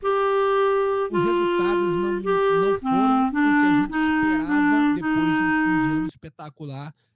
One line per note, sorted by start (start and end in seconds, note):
0.02 1.10 G4
1.10 2.21 F4
2.23 2.79 G4
2.81 3.31 C4
3.31 3.87 D4
3.89 4.44 D#4
4.44 4.98 D4
4.98 6.09 D#4